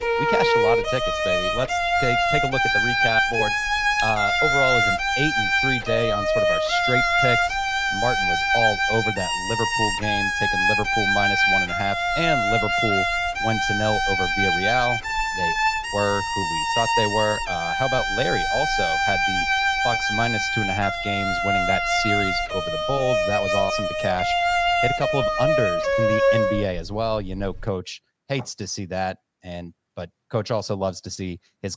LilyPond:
\new Staff \with { instrumentName = "violin" } { \time 4/4 \tempo 4 = 72 ais'4 dis''4 f''4 g''4 | gis''4 f''4 g''4 dis''4 | f''4 g''2 ais''4 | gis''4 g''4 f''2 |
g''2 a''4 ais''4~ | ais''4 g''2.~ | g''4 f''2 dis''4~ | dis''4 f''4 dis''4 cis''4 | }